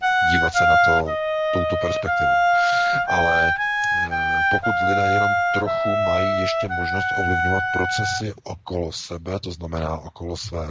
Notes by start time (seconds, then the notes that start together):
0.01 F#5
0.53 F5
1.04 D#5
2.05 F5
3.06 G5
3.57 G#5
4.09 G5
4.62 F5
5.64 E5
6.67 F#5